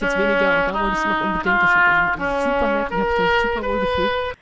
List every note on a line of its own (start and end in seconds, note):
0.00 0.72 C#4
0.72 1.44 D#4
1.44 2.17 F4
2.18 2.90 C#4
2.90 3.61 A#4
3.61 4.34 B4